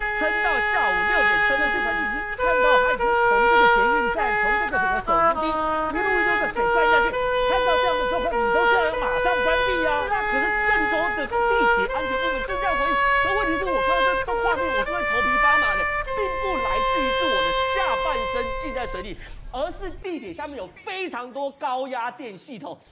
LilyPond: \new Staff \with { instrumentName = "oboe" } { \time 4/4 \tempo 4 = 101 gis'1 | b'4 ais'2 gis'4 | fis'8 e'8 dis'4 gis'4 ais'4 | b'2 ais'4 b'4~ |
b'4 gis'2 ais'4 | c''4 cis''2 c''4 | ais'8 c''8 d''2 c''4~ | c''1 | }